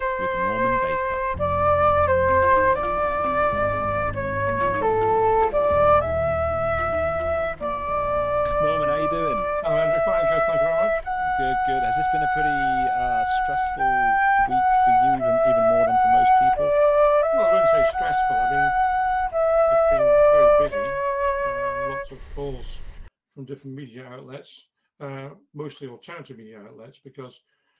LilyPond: \new Staff \with { instrumentName = "flute" } { \time 4/4 \tempo 4 = 87 c''2 d''4 c''4 | d''2 cis''4 a'4 | d''8. e''2~ e''16 d''4~ | d''2 e''2 |
fis''1 | g''4 fis''4 e''4 fis''4 | d''4 e''4 fis''2 | e''4 d''4 cis''2 | }